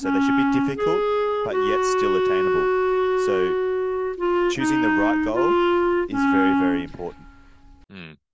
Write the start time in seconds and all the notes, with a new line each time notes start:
0.00 C#4
0.75 G#4
1.50 F#4
4.17 F4
4.56 D#4
5.32 F4
6.08 C#4